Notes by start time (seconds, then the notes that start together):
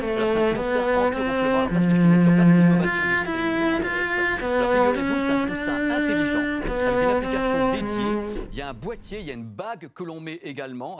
0.00 A3
0.56 B3
1.12 C4
1.69 F3
2.83 F4
3.25 E4
3.82 F4
4.40 B3
4.95 C#4
5.48 D4
6.67 B3
7.22 C4
7.78 G#3